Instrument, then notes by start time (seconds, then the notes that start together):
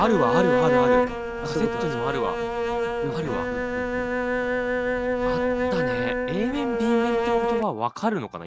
cello
0.00 B3
1.08 A#3
3.26 B3
6.54 A#3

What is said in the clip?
あるわあるわあるある。あカセットにもあるわ。そういうあるわ。うんうんうんうんあったね。A 面 B 面って言葉わかるのかな？